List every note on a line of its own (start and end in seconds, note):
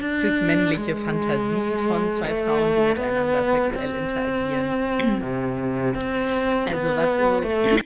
0.00 0.74 D4
0.76 2.24 G#3
2.27 2.96 A3
2.96 3.70 B3
3.75 5.21 C4
5.21 5.94 C3
5.94 6.68 C4
6.72 7.42 B3
7.42 7.79 A3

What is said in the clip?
cis-männliche Fantasie von zwei Frauen, die miteinander sexuell interagieren. Also was so